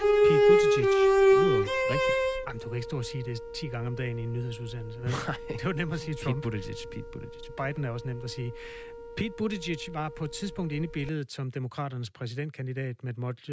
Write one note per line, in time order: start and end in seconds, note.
0.00 0.82 G#4
0.82 1.64 G4
1.66 2.45 C5
2.45 11.08 A#4